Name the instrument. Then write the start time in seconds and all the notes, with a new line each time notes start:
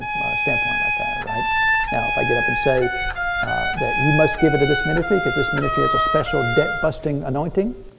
oboe
0.00 G#5
1.26 A5
1.87 G#5
2.81 F#5
3.15 F5
3.46 F#5
3.76 G#5
4.38 F#5
5.01 F5
5.61 D#5
6.25 F5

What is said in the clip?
uh, standpoint right there, right? Now, if I get up and say uh, that you must give it to this ministry because this ministry has a special debt busting anointing,